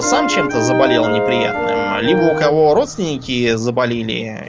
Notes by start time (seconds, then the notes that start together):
0.00 D4 F4 A#4 F5
0.26 G#4
0.49 D#4 G4 G5
1.01 G#3 C5 F5
1.52 A#3 D4 A#4
2.01 D#3 A#3 G5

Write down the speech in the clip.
сам чем-то заболел неприятным, либо у кого родственники заболели